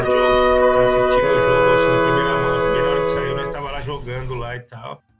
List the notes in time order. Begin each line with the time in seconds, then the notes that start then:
0.00 B3 F#4 D#5
0.61 B4
1.20 E3 G#4 C#5